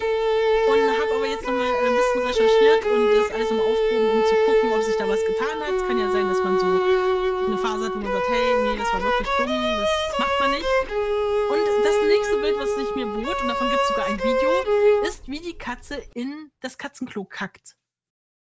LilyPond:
\new Staff \with { instrumentName = "violin" } { \time 4/4 \tempo 4 = 127 a'2. b'4~ | b'4 a'4 gis'4 a'4~ | a'1 | fis'1~ |
fis'4 b'4. ais'8 b'8 cis''8 | dis''4. cis''4 c''8 gis'4~ | gis'1 | cis''2 c''4 gis'4 | }